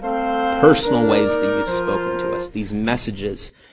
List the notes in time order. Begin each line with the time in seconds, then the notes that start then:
0.00 A3 C4 C5 F5
0.81 A#3 D4 A#4 D5
1.24 D#4
1.65 F3 F4 C5